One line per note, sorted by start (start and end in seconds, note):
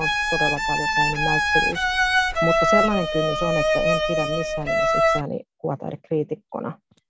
0.00 0.57 G#5
0.57 1.14 A5
1.15 1.73 G#5
1.75 2.32 F#5
2.35 2.90 E5
2.90 4.63 D#5
4.66 5.21 E5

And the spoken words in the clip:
on todella paljon käynyt näyttelyissä. Mutta sellainen kynnys on, että en pidä missään nimessä itseäni kuvataidekriitikkona.